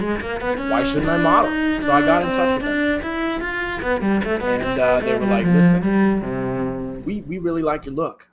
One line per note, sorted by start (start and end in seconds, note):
0.00 0.20 G#3
0.20 0.40 A#3
0.40 0.57 B3
0.57 0.97 C#4
1.03 1.42 D4
1.42 1.81 D#4
1.81 2.21 D4
2.21 2.60 C4
2.60 3.00 D4
3.02 3.40 E4
3.40 3.80 F4
3.82 4.01 B3
4.01 4.21 G3
4.24 4.40 A3
4.40 4.60 B3
4.62 4.80 C4
4.80 5.00 B3
5.01 5.21 A3
5.21 5.41 G3
5.42 5.82 F3
5.82 6.21 G3
6.21 7.01 C3